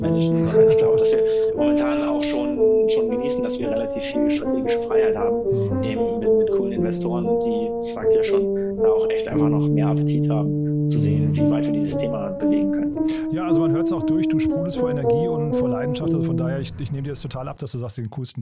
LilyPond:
\new Staff \with { instrumentName = "tuba" } { \time 4/4 \tempo 4 = 116 e4 a2 d'4~ | d'4 a4 b4 cis'4 | d'8 c'8 ais8 a8 ais8 g8 c'8 ais8 | a8 g8 f4 ais4. a8 |
g4 a4 d2~ | d2 d'4 cis'4 | d'4 dis'4 e'4 dis'4 | cis'8 b8 ais4 b4 e4 | }